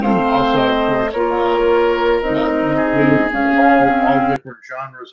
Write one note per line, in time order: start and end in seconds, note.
0.00 1.13 A3
0.00 1.09 C4
0.00 1.10 C5
0.00 0.56 F5
0.56 1.10 D#5
1.11 2.21 A#3
1.11 2.23 F4
1.11 2.75 A#4
1.11 2.20 C#5
2.21 3.30 C4
2.21 3.30 D#4
2.21 3.30 D#5
2.75 4.36 G#4
3.30 3.85 C#4
3.30 4.36 C#4
3.30 4.36 F5
3.85 4.36 C4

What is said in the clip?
also, of course, uh, um, movies of all all different genres.